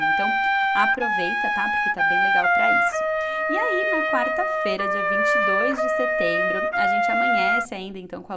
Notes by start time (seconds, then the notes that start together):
0.00 G5
0.99 G#5
1.97 G5
2.43 F5
2.92 D#5
4.77 D5
5.76 D#5
6.72 F5